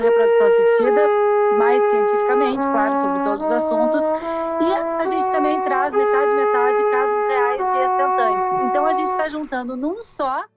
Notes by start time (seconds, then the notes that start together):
0.00 A#4
0.83 G#4
2.54 C#4
3.38 D#4
4.21 E4
5.04 F#4
5.92 G#4
7.58 F#4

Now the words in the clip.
reprodução assistida, mais cientificamente, claro, sobre todos os assuntos. E a gente também traz metade, metade casos reais de estentantes. Então, a gente está juntando num só